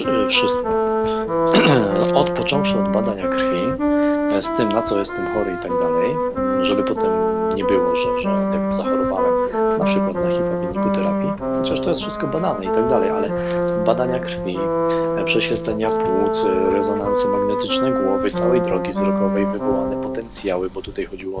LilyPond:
\new Staff \with { instrumentName = "bassoon" } { \time 4/4 \tempo 4 = 95 c'8 b8 a4 e4 f4 | g4 c'4 d'4 e'4 | f'4 b4 c'4 a4 | b4 g4 c'8 b8 a8 g8 |
f4 g4 c4 gis4 | a4 f2 e4~ | e4 a2 b4 | c'4 f4 g4 c4 | }